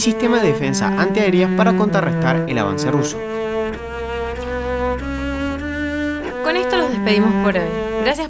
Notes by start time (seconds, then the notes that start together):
0.01 A3
0.60 G3
1.26 F#3
1.88 E3
2.49 D3
3.11 A3
3.74 A#3
4.36 B3
4.99 C#4
5.59 D4
6.30 B3
6.91 G3
7.52 A3